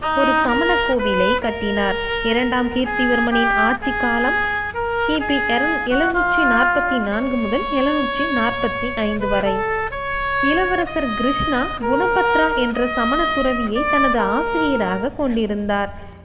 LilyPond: \new Staff \with { instrumentName = "oboe" } { \time 4/4 \tempo 4 = 127 dis'4 ais'4 b'4 ais'4~ | ais'2 gis'4 g'4 | gis'2 ais'4 gis'4~ | gis'8 fis'8 f'2 cis''4~ |
cis''2.~ cis''8 b'8 | a'4 cis''2 dis''4~ | dis''4 ais'2 dis''4~ | dis''4 d''4 ais'2 | }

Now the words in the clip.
ஒரு சமண கோவிலை கட்டினார். இரண்டாம் கீர்த்திவர்மனின் ஆட்சி காலம் கிபி எழுநூற்றி நாற்பத்தி நான்கு முதல் எழுநூற்றி நாற்பத்தி ஐந்து வரை. இளவரசர் கிருஷ்ணா குணபத்ரா என்ற சமண துறவியை தனது ஆசிரியராக கொண்டிருந்தார்.